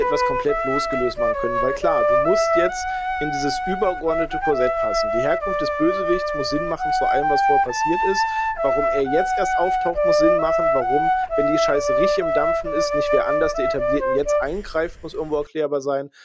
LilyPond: \new Staff \with { instrumentName = "flute" } { \time 4/4 \tempo 4 = 133 b'4 e''4. d''8 cis''4 | d''4 e''4 fis''2~ | fis''4 e''8 fis''16 g''16 e''2 | d''2. fis''4 |
g''4 a''2 e''4 | fis''2 d''4 e''4 | fis''4 e''4 d''4 e''4 | d''2 e''8 d''8 c''8 d''8 | }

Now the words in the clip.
etwas komplett losgelöst machen können. Weil klar du musst jetzt in dieses übergeordnete Korsett passen. Die Herkunft des Bösewichts muss Sinn machen zu allem was vorher passiert ist. Warum er jetzt erst auftaucht muss Sinn machen. Warum wenn die Scheiße richtig im Dampfen ist nicht wer anders der etablierten jetzt eingreift muss irgendwo erklärbar sein.